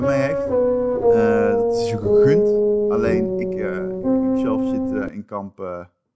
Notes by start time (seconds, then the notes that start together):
0.00 C#4
0.49 B3
1.01 A#3
2.03 G#3
3.06 F#3
4.03 C4